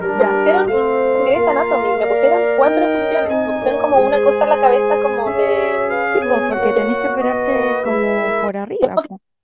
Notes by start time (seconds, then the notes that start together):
0.00 G3 D4 G4 A#4
0.66 A3 C4 C5 F5
1.33 A#3 F4 A#4
2.00 A#4 D5
2.62 D#4 D#5 G5
2.97 C#4
3.28 C4 D#4 G#5
3.61 A#3 C#5
3.93 G#3 G#4 C5
5.23 C#4 C#5 E5
5.89 B4 F5
6.09 C#5
6.21 B3 G#5
6.51 F#4 F#5
6.58 A#3
7.20 B3 B4 D#5
7.52 A#3
7.84 G#3 E4 E5
8.21 A#4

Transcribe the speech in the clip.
Me Ya. pusieron Grey's Anatomy, me pusieron cuatro cuestiones, me pusieron como una cosa en la cabeza como de, Sí, po, porque tenés que operarte como por arriba, po.